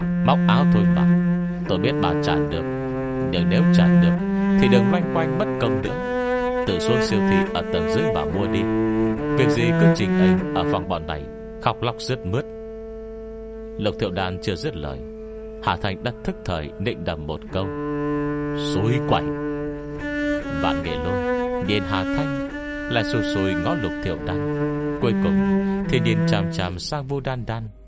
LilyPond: \new Staff \with { instrumentName = "cello" } { \time 4/4 \tempo 4 = 72 f2 d4 c4 | f4 g4 c4 b4 | a8 g8 a4 a,4 d8 e8 | fis8 d8 a2.~ |
a1~ | a4 d2. | d'8 cis'8 b4 cis'4 d'4~ | d'4 d4 g4 e4 | }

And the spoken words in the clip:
Móc áo thôi mà, Tôi biết bà trả được, Nhưng nếu trả được Thì đừng loanh quanh mất công nữa. Tự xuống siêu thị ở tầng dưới mà mua đi. Việc gì cứ trình anh Ở phòng bọn này, Khóc lóc rớt mướt. Lục thiệu đàn chưa dứt lời, Hà Thành đã thức thời nịnh đầm một câu. Xối quẩy Vạn nghệ lôi nhìn Hà Thanh, Lại xù sùi ngó lục thiệu đan. Cuối cùng thiên nhiên chàm chàm sang vô đan đan